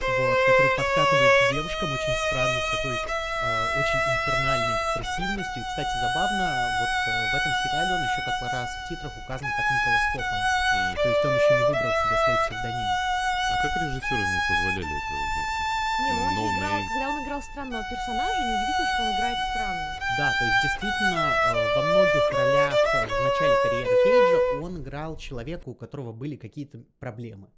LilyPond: \new Staff \with { instrumentName = "violin" } { \time 4/4 \tempo 4 = 78 c''4 cis''4 dis''2 | e''2~ e''8 fis''16 g''16 fis''4~ | fis''1~ | fis''16 gis''4 fis''4 d''4 e''8.~ |
e''16 fis''2 gis''4 a''8.~ | a''2. fis''4~ | fis''2 g''4 fis''8 e''8 | d''4 cis''8 d''16 e''16 cis''4 b'4 | }